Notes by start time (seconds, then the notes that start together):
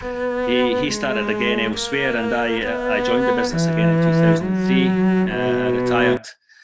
0.01 B3
0.87 G#3
1.73 A#3
2.62 B3
3.52 E3
4.40 F#3
5.29 B2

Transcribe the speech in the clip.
he he started again elsewhere, and I I joined the business again in 2003. Uh, I retired